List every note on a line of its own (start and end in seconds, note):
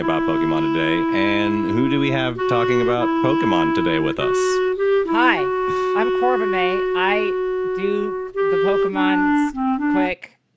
0.00 2.35 E4
2.35 2.95 F#4
2.96 4.15 E4
4.16 4.76 F#4
4.76 5.05 G4
5.05 5.33 E4
5.33 8.30 F#4
8.34 8.91 G4
8.91 9.50 D4
9.52 9.77 C4
9.77 10.07 D4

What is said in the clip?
about Pokemon today. And who do we have talking about Pokemon today with us? Hi, I'm Corvimae. I do the Pokemon's quick